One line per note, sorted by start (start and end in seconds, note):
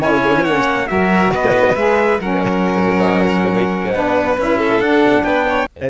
0.00 0.46 C#4
0.00 0.43 E4
0.00 0.88 C#5
0.00 0.44 G#5
0.44 0.89 A#3
0.44 0.87 C#4
0.44 0.87 F#5
0.87 1.30 F#3
0.87 1.74 F#4
0.87 1.34 A#4
0.87 1.31 E5
1.30 1.74 B3
1.30 2.20 B4
1.30 1.75 D#5
1.75 2.19 G#3
1.75 2.19 G#4
1.75 2.18 E5
2.20 3.93 F#3
2.20 3.94 C#4
2.20 3.94 A#4
2.20 4.38 F#5
3.93 4.36 B3
3.93 4.37 D4
3.93 4.58 B4
4.37 4.79 C#4
4.37 4.82 E4
4.37 4.80 E5
4.58 5.23 A4
4.79 5.23 D4
4.79 5.67 D4
4.79 5.24 F#5
5.23 5.66 B3
5.23 5.45 B4
5.23 5.67 G5
5.49 5.67 C#5